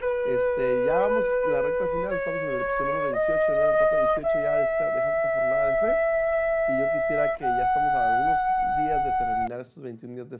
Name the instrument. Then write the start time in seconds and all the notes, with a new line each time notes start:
flute
0.00 B4
2.09 C#5
3.13 D#5
4.22 E5
7.40 F#5